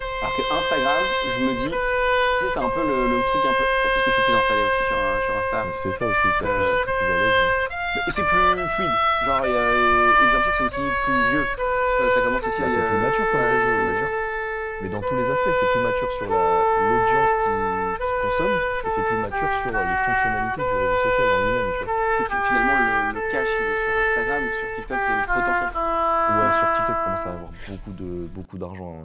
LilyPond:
\new Staff \with { instrumentName = "oboe" } { \time 4/4 \tempo 4 = 70 c''2 b'4 c''4~ | c''2. d''8 b'8 | c''4 f''8 d''8 e''4 d''4~ | d''8 cis''4 b'4 a'4.~ |
a'4. b'4. a'4~ | a'4 b'4 a'8 g'8 fis'4 | b'4. a'8 g'4 a'4~ | a'4 g'8 f'8 e'2 | }